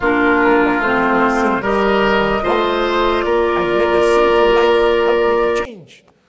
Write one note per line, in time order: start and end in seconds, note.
0.00 0.78 A#3
0.00 0.83 D4
0.00 1.62 F4
0.00 0.82 A#4
0.78 1.59 A3
0.78 1.62 C4
0.78 1.63 C5
1.60 2.42 G3
1.60 2.41 G4
1.60 2.43 A#4
1.60 3.21 D#5
2.41 3.24 A3
2.41 5.65 F4
2.41 3.24 C5
3.21 5.65 A#3
3.21 5.65 A#4
3.21 5.65 D5